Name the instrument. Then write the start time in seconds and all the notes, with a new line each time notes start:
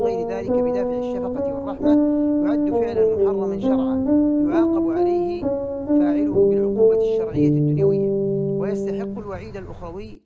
tuba
0.00 A#3
0.47 B3
1.35 C#4
1.82 D4
2.71 A#3
2.94 A3
3.16 G3
3.62 C4
4.05 D4
4.52 E4
4.95 F4
5.42 C#4
5.86 D4
6.33 G3
6.75 A3
7.33 D3
7.77 G3